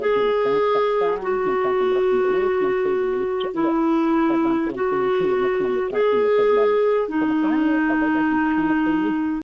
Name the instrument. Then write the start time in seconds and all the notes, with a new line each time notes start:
clarinet
0.00 G#4
1.22 F#4
3.53 E4
4.74 F#4
5.91 G#4
7.08 D#4